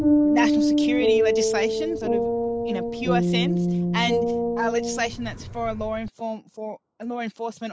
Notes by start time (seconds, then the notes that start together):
0.00 D4
0.99 A3
2.05 A#3
3.04 F3
4.06 A#3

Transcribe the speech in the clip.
national security legislation, sort of in a pure sense, and uh, legislation that's for a law inform for law enforcement